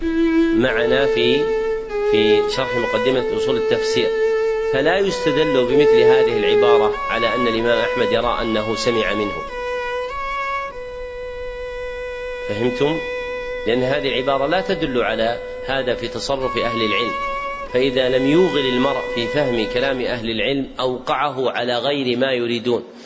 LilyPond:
\new Staff \with { instrumentName = "viola" } { \time 4/4 \tempo 4 = 95 e'4 a'2 gis'4 | b'4 a'2. | b'4 a'4 gis'4 cis''4 | b'4 cis''2 b'4 |
cis''4 b'2.~ | b'1~ | b'2 cis''2 | b'1 | }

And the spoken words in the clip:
معنا في في شرح مقدمة أصول التفسير. فلا يستدل بمثل هذه العبارة على أن الإمام أحمد يرى أنه سمع منه. فهمتم؟ لأن هذه العبارة لا تدل على هذا في تصرف أهل العلم. فإذا لم يوغل المرء في فهم كلام أهل العلم أوقعه على غير ما يريدون.